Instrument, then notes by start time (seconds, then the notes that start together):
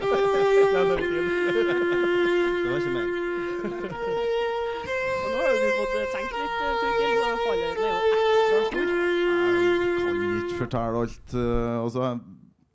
violin
0.00 G4
0.99 F4
3.89 A#4
4.86 C5
6.31 A#4
7.75 A4
8.73 F4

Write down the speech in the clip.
Den er jo fin. Det var ikke meg. Og nå har jo du fått eh, tenkt litt, eh, Torkil, så falløyden er jo ekstra stor. Jeg kan ikke fortelle alt. eh, altså,